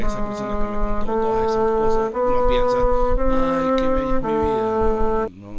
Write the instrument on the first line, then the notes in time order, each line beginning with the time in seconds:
bassoon
0.00 G#3
1.05 A3
2.12 B3
3.16 C4
4.22 A3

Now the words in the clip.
esa persona que me contó todas esas cosas no piensa, ay, qué bella es mi vida. No, no,